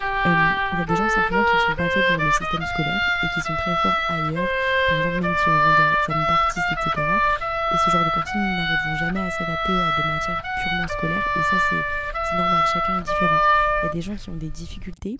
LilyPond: \new Staff \with { instrumentName = "oboe" } { \time 4/4 \tempo 4 = 138 g'2 a'4 ais'4 | c''4 d''8 dis''8 f''2 | e''2 c''2 | d''2 e''4 f''8 e''8 |
d''4 e''2 fis''4~ | fis''4 e''2. | fis''4 d''2. | e''2 d''2 | }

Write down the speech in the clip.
Il y a des gens simplement qui ne sont pas faits pour le système scolaire et qui sont très forts ailleurs, par exemple, même qui auront des âmes d'artistes, etc. Et ce genre de personnes n'arriveront jamais à s'adapter à des matières purement scolaires. Et ça, c'est normal, chacun est différent. Il y a des gens qui ont des difficultés,